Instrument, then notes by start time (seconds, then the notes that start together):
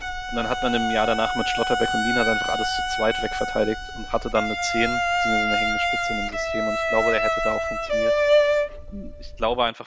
violin
0.00 F#5
4.34 F5
6.32 E5
7.89 D5